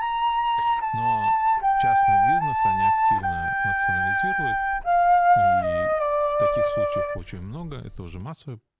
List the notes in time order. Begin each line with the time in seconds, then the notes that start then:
0.00 A#5
0.80 A5
1.61 G5
2.40 A5
3.21 G5
4.84 F5
5.61 D#5
6.00 D5